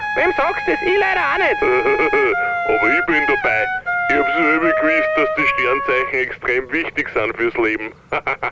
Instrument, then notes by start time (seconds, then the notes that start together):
trumpet
0.00 G#5
2.31 F5
3.09 G#5
3.42 F#5
3.85 F5
4.61 D#5
5.36 C#5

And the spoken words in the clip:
wem sagst du das? Ich leider auch nicht. Aber ich bin dabei. Ich hab selber gewusst, dass die Sternzeichen extrem wichtig sind fürs Leben.